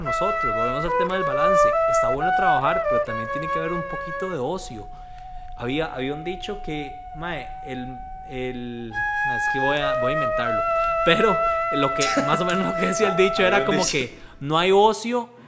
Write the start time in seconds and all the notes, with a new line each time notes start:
0.04 E5
0.86 B4
1.10 C#5
1.30 D5
1.72 E5
2.18 F#5
2.62 E5
2.83 D5
3.06 C#5
4.37 F#5
8.90 G#5
9.78 D#5
10.43 E5